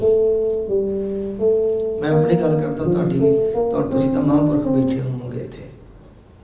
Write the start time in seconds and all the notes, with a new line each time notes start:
0.00 A3
0.68 G3
1.39 A3
2.10 A#3
2.85 F3
3.19 A3
3.54 A#3
3.91 C4
4.29 D4
4.63 C4